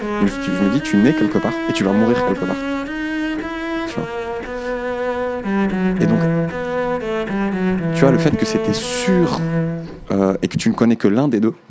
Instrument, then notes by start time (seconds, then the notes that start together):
cello
0.00 G#3
0.29 C#4
0.79 D#4
1.31 E4
1.85 B3
2.35 C#4
2.86 D#4
3.41 E4
3.89 A#3
4.45 B3
5.43 G3
5.70 F#3
5.97 E3
6.51 B3
7.01 A3
7.29 G3
7.52 F#3
7.79 E3
8.31 A3
8.81 B3
9.34 E3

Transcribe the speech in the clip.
Donc je me dis, tu nais quelque part et tu vas mourir quelque part. Tu vois. Et donc, tu vois, le fait que c'était sûr euh, et que tu ne connais que l'un des deux,